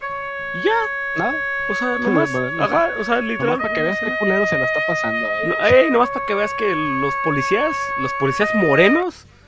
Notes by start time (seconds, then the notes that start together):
0.01 C#5
3.58 D#5
6.02 C#5
8.41 D#5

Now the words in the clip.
Y ya, Nada. o sea, nomás, Bueno, ajá, o sea, literal. Nomás para que veas qué culero se la está pasando ahí. No, ey, nomás para que veas que los policías, los policías morenos,